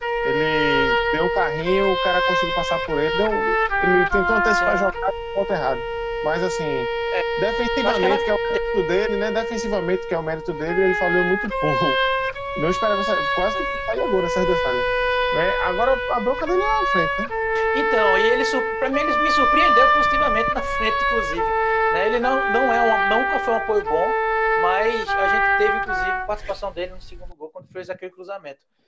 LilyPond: \new Staff \with { instrumentName = "oboe" } { \time 4/4 \tempo 4 = 73 ais'2 c''4. ais'8 | a'8 g'8 f'4 ais'2~ | ais'1~ | ais'4 gis'4 c''4 cis''4~ |
cis''4 b'2. | cis''4 a'2 d''4~ | d''4 cis''4 a'4 g'4~ | g'4 a'4. g'4 fis'8 | }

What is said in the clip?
Ele deu um carrinho, o cara conseguiu passar por ele, deu, ele tentou antecipar a jogada, bote errado. Mas assim, é, defensivamente, que, é o mérito dele, né? Defensivamente, que é o mérito dele, ele falhou muito pouco. Não esperava quase que saia agora essas duas falhas. Né? Agora a bronca dele é na frente, né? Então, e ele para mim ele me surpreendeu positivamente na frente, inclusive. Né? Ele não, não é um, nunca foi um apoio bom, mas a gente teve, inclusive, participação dele no segundo gol quando fez aquele cruzamento.